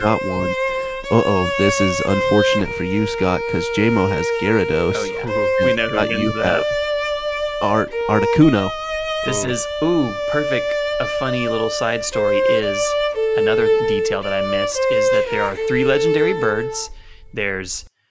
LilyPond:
\new Staff \with { instrumentName = "violin" } { \time 4/4 \tempo 4 = 114 c''2 cis''2 | c''4 ais'2.~ | ais'2 c''4 d''4~ | d''2. ais'4 |
dis''2 d''2~ | d''2. c''4 | d''4 a'2 d''4 | c''4 ais'8 a'2~ a'8 | }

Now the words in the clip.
Scott won. Uh oh, this is unfortunate for you, Scott, because JMO has Gyarados. Oh yeah, we And know who wins that. Art Articuno. This Ooh. is ooh perfect. A funny little side story is another detail that I missed is that there are three legendary birds. There's